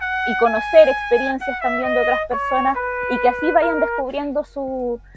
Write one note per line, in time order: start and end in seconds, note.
0.00 0.45 F#5
0.45 1.35 G#5
1.40 1.61 F#5
1.61 1.82 E5
1.82 2.27 D#5
2.31 2.74 C#5
2.74 3.61 B4
3.61 4.06 A#4